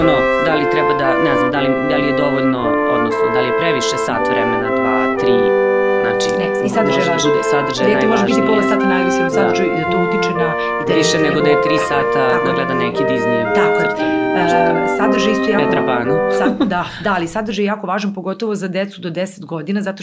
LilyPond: <<
  \new Staff \with { instrumentName = "trumpet" } { \time 4/4 \tempo 4 = 116 e''4 c''4 d''4 e''4~ | e''4 d''4 c''2 | d''4 e''4 d''2~ | d''4 e''4 c''4 d''4 |
e''4 g''4 f''2 | d''4 dis''4 f''8 dis''8 d''4~ | d''4 dis''4 f''4 g''4~ | g''8 f''8 dis''2 d''4 | }
  \new Staff \with { instrumentName = "horn" } { \time 4/4 c''4 a'4 b'4 c''4~ | c''4 a'2. | g'1~ | g'4 b'4 a'4 g'4~ |
g'2 f'4 a'4 | ais'2 c''4 ais'4~ | ais'8 gis'8 ais'4 gis'4 g'4~ | g'2 fis'4 g'4 | }
  \new Staff \with { instrumentName = "trombone" } { \time 4/4 g'4 f'2 g'4~ | g'4 f'4 e'2 | d'4 c'4 b2~ | b4 e'2 d'4 |
c'2. f'4~ | f'4 g'4 f'2~ | f'4 dis'2. | d'4 c'4 a4 b4 | }
  \new Staff \with { instrumentName = "tuba" } { \time 4/4 c'4 f'4 e'8 d'8 c'4~ | c'4 d'4 a2 | b4 c'4 g2~ | g4 gis4 a4 b4 |
c'2 a4 f4 | ais4 a8 g8 a4 ais4 | f4 g4 gis4 dis'4 | b4 c'2 g4 | }
>>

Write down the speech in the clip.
ono, da li treba da, ne znam, da li, da li je dovoljno, odnosno, da li je previše sat vremena, dva, tri, znači, Ne, i sadržaj je može da važan. bude sadržaj Dete može biti pola sata na agresivnom Da. sadržaju i da to utiče na... I da Više nego da je tri Tako je, sata tako da je. gleda neki Disneyjev Tako je. crtani ili nešto tako. E, sadržaj isto jako... Petra Pana. Sad, da, da, ali sadržaj je jako važan, pogotovo za decu do 10 godina, zato